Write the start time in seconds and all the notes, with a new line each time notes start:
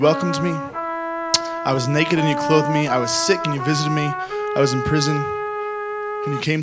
0.01 C#4
0.73 E4
2.16 D4
2.86 E4
3.58 F#4
4.29 G#4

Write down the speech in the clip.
welcomed me. I was naked, and you clothed me. I was sick, and you visited me. I was in prison, and you came